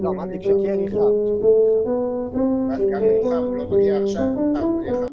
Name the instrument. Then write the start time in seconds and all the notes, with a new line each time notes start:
tuba
0.00 F#3
0.43 G3
0.93 G#3
1.41 A3
1.85 B3
2.33 C4
2.78 G3
2.99 A3
3.22 B3
3.69 G3
4.17 C4
4.36 D4
4.60 E4
4.87 B3